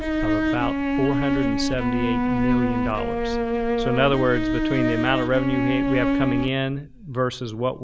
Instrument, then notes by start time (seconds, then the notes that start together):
viola
0.00 D#4
0.58 C#4
1.76 B3
2.95 A#3
4.12 D#4
5.30 C#4